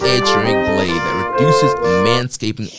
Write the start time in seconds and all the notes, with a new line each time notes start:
0.00 G3 G4 A#4 D5
0.22 F4 A4
0.43 C4 D#4 G4 D#5
0.65 A4
0.87 A#3 F4 A#4 D5
1.31 A3 C5
1.78 A#3 A#4 D5